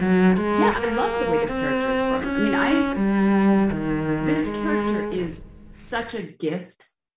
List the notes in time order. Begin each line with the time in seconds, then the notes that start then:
0.00 F#3
0.36 G#3
0.73 A#3
1.48 C4
2.23 C#4
2.95 G3
3.71 D#3
4.43 G#3